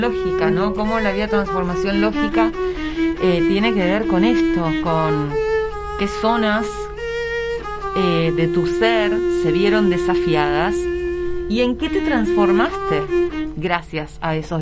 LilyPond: \new Staff \with { instrumentName = "viola" } { \time 4/4 \tempo 4 = 142 fis'2 b'4 a'8 g'8 | fis'8 e'8 d'8 e'8 fis'8 dis'8 e'8 fis'8 | e'8 fis'8 dis'8 e'4. dis'8 gis'8~ | gis'8 a'4 gis'2~ gis'8~ |
gis'8 ais'4. gis'8 g'4 f'8~ | f'1~ | f'1 | dis'4 f'4 g'4 f'8 dis'8 | }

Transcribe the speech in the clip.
lógica, ¿no? Cómo la biotransformación lógica eh, tiene que ver con esto, con qué zonas eh, de tu ser se vieron desafiadas y en qué te transformaste gracias a esos